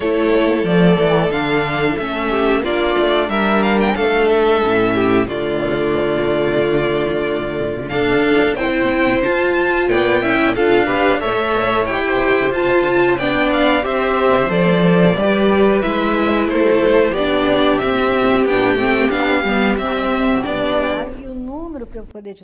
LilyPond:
<<
  \new Staff \with { instrumentName = "violin" } { \time 4/4 \tempo 4 = 91 cis''4 d''4 f''4 e''4 | d''4 e''8 f''16 g''16 f''8 e''4. | d''1 | f''4 g''4 a''4 g''4 |
f''4 e''4 g''4 a''4 | g''8 f''8 e''4 d''2 | e''4 c''4 d''4 e''4 | g''4 f''4 e''4 d''4 | }
  \new Staff \with { instrumentName = "violin" } { \time 4/4 a'2.~ a'8 g'8 | f'4 ais'4 a'4. g'8 | f'1 | a'4 c''2 d''8 e''8 |
a'8 b'8 cis''4~ cis''16 c''4.~ c''16 | d''4 c''2 b'4~ | b'4 a'4 g'2~ | g'1 | }
  \new Staff \with { instrumentName = "viola" } { \time 4/4 e'4 a4 d'4 cis'4 | d'2. cis'4 | a1 | d'4 e'4 f'4. e'8 |
f'8 g'8 a'4 g'4 f'4 | d'4 g'4 a'4 g'4 | e'2 d'4 c'4 | d'8 c'8 d'8 b8 c'4 d'4 | }
  \new Staff \with { instrumentName = "cello" } { \time 4/4 a4 f8 e8 d4 a4 | ais8 a8 g4 a4 a,4 | d1 | d'4 c'4 f'4 b8 cis'8 |
d'4 a4 e'4 f'4 | b4 c'4 f4 g4 | gis4 a4 b4 c'4 | b8 a8 b8 g8 c'4 b4 | }
>>